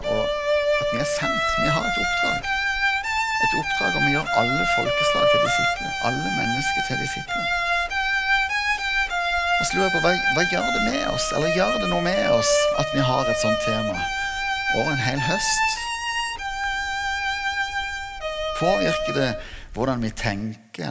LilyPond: \new Staff \with { instrumentName = "violin" } { \time 4/4 \tempo 4 = 99 d''2 e''4 f''4 | g''4 a''4 g''4 f''4 | d''4 f''8 g''2~ g''8 | f''4 g''4 gis''8 g''8 f''4 |
g''4. f''8 dis''2 | d''4 dis''2 g''4~ | g''4 a''4 ais''4 g''4~ | g''2 dis''2 | }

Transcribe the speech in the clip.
og at vi er sendt. Vi har et oppdrag. Et oppdrag om å gjøre alle folkeslag til disipler. Alle mennesker til disipler. Og så lurer jeg på, hva, hva, gjør det med oss, eller gjør det noe med oss at vi har et sånt tema over en hel høst? Påvirker det hvordan vi tenker,